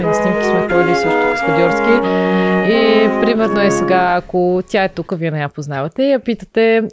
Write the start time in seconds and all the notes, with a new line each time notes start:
0.00 G#3 G#4 B4 D#5
0.33 F#4 A#4
0.66 F4 G#4 F5
0.72 C#4
1.01 B3 D#4
1.36 A#3 C#4 A#4
1.69 G#3
2.02 F#3 D#5
2.68 G#3 C4 G#4
3.04 F#4
3.38 C#3 G#3 F4 C#5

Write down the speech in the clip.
и на снимки сме ходили също каскадьорски. И примерно е сега, ако тя е тук, вие не я познавате, и я питате,